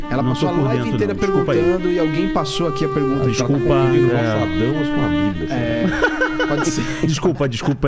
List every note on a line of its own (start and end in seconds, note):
0.01 1.17 D4
1.17 1.47 G4
1.49 1.78 F4
1.78 2.37 D#4
2.37 3.55 G4
3.56 4.15 F4
4.15 4.73 D#4
4.73 5.33 D4
5.34 7.12 D#4